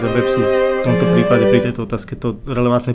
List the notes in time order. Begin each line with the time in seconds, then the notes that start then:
0.00 C4 G4 C5 D#5
0.85 F3 G#4 D5
1.26 G3 G4 B4